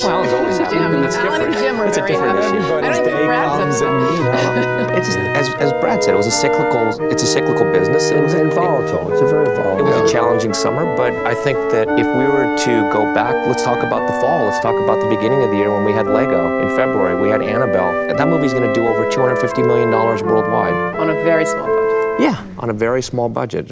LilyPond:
<<
  \new Staff \with { instrumentName = "trumpet" } { \time 4/4 \tempo 4 = 86 b'2. cis''4 | dis''4 cis''4 b'4 dis''4 | f''2 dis''2~ | dis''4 b'4 cis''8 d''8 e''4~ |
e''4 fis''2 g''4 | a''4 ais''2 e''4~ | e''4 d''4 e''4. d''8 | c''4 d''4 e''4 c''4 | }
  \new Staff \with { instrumentName = "horn" } { \time 4/4 fis'4 gis'2 fis'4~ | fis'8 b'8 ais'4 fis'2 | b'4 ais'4 g'2~ | g'4 gis'4 e'4 a'4~ |
a'2. ais'4 | d''2. c''4~ | c''4 d''4. c''8 b'4 | a'2 b'4 a'4 | }
  \new Staff \with { instrumentName = "trombone" } { \time 4/4 dis'4 e'4. dis'8 cis'4 | b8 fis'4 e'8 dis'2~ | dis'4 d'4 ais2~ | ais4 b4 a8 b8 cis'8 d'8 |
e'8 cis'8 d'2. | fis'4 g'2.~ | g'2. e'4~ | e'4 f'4 e'2 | }
  \new Staff \with { instrumentName = "tuba" } { \time 4/4 b4 e8 fis8 gis4 ais4 | b8 dis8 fis4 b,2 | ais8 gis8 ais4 dis2~ | dis4 gis4 a4. b8 |
cis'8 a8 d'2 ais4 | b4 g2 c'4~ | c'4 b4 c'4 gis4 | a8 g8 f4 gis4 a4 | }
>>